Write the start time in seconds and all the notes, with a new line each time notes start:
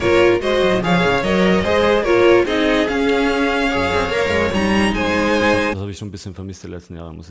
0.00 A#3 F4 A#4 C#5
0.40 G#3 F#4 C5 D#5
0.62 F#3
0.82 F3 G#4 C#5 F5
1.04 C#3
1.22 F#3 A#4 D#5
1.62 G#3 G#4 C5
2.03 A#3 F4 A#4 C#5
2.44 C4 D#4 G#4 D#5
2.88 C#4 F5
3.68 G#4 C#5
3.93 C4
4.09 A#3 A#4
4.30 G#3
4.52 G3 D#4 A#5
4.92 G#3 C5 G#5